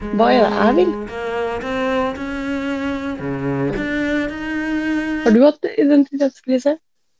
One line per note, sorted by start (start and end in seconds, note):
0.00 1.08 G#3
1.08 1.61 A#3
1.62 2.15 C4
2.16 3.19 C#4
3.19 3.73 C#3
3.76 4.29 D4
4.29 5.36 D#4